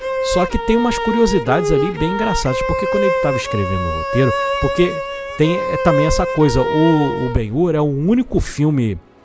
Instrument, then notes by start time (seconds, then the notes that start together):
violin
0.00 C5
0.49 A#4
1.45 G#4
1.95 A#4
2.46 C5
3.44 C#5
5.41 C5
6.39 A#4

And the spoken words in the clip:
Só que tem umas curiosidades ali bem engraçadas, porque quando ele estava escrevendo o roteiro, porque tem é, também essa coisa, o, o Ben-Hur é o único filme